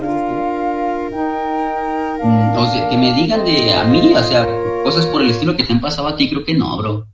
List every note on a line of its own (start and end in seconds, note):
0.00 1.09 D4
0.00 1.10 F4
0.00 3.31 A#4
0.00 1.09 F5
1.10 2.20 D#4
1.10 2.17 D#4
1.10 2.17 G5
2.17 3.28 A#3
2.17 3.26 D4
2.17 3.27 F5
3.28 4.37 A3
3.28 3.82 C4
3.28 4.40 C5
3.28 4.37 D#5
3.84 5.47 F4
4.38 5.47 A#3
4.38 5.49 A#4
4.38 5.48 C#5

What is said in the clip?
de ese estilo? Mm, o sea, que me digan de a mí, o sea, cosas por el estilo que te han pasado a ti, creo que no, bro.